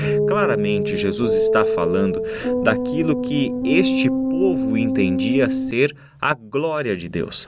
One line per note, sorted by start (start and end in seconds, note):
0.00 1.20 G#3
1.21 2.41 A3
2.43 3.62 B3
3.62 5.71 C4